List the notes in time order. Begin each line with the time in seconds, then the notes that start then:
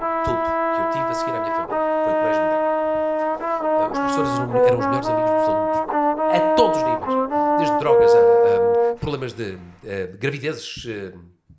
0.00 E4
1.71 D#4
3.40 E4
3.61 D#4
3.92 C#4
4.51 B3
4.77 C#4
5.03 D#4
5.91 D4
6.16 D#4
7.05 C4
7.28 D4
7.85 A#3